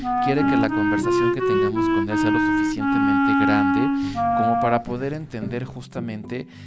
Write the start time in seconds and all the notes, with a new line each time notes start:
0.00 B3
0.34 C#4
0.67 D#4
1.02 F4
1.36 F#4
1.71 E4
2.06 D#4
2.75 C#4
4.13 A#3